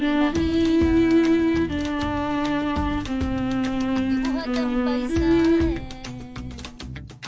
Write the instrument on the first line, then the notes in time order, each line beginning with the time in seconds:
viola
0.00 D4
0.33 E4
1.68 D4
3.06 C4
4.45 B3
5.09 E4